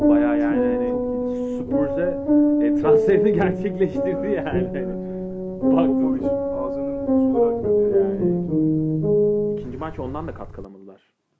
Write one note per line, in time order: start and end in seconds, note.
0.00 0.53 D4
0.53 1.66 B3
1.70 2.26 C#4
2.26 2.83 D4
2.84 3.10 A3
3.10 3.38 G#3
3.41 3.94 F#3
3.94 4.50 C#4
4.52 5.61 F#3
5.61 6.18 C4
6.22 7.06 C#4
7.06 7.34 C4
7.34 7.62 A#3
7.63 7.90 G#3
7.90 8.19 G3
8.20 8.47 F3
8.47 9.02 D#3
9.02 9.59 G#3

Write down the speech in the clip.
Çok yani iyi, hani çok Milutinov. Spurs'e e, transferini gerçekleştirdi Evet. yani. Hani Evet, evet, evet. Popovic ağzının suları akıyordu yani. Yani-. İkinci maç ondan da katkı alamadılar.